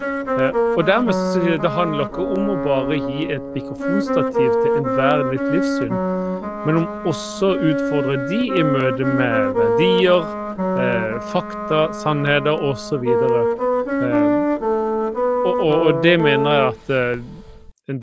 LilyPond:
\new Staff \with { instrumentName = "bassoon" } { \time 4/4 \tempo 4 = 115 cis'8 c'8 ais8 gis8 fis4 gis4 | cis2.~ cis16 cis'8 c'16~ | c'16 ais4 c'4 cis'4 fis8.~ | fis16 gis2 cis'4.~ cis'16~ |
cis'16 c'4 cis'8 c'8 ais4 gis8.~ | gis16 fis4 gis2~ gis8.~ | gis4 ais4 b8 cis'8 d'4 | a4 b4 e4 a4 | }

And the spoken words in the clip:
Eh, og dermed så det, det handler ikke om å bare gi et mikrofonstativ til enhver nytt livssyn, men om også utfordre de i møte med verdier, eh, fakta, sannheter osv. Eh, og, og, og, det mener jeg at eh, en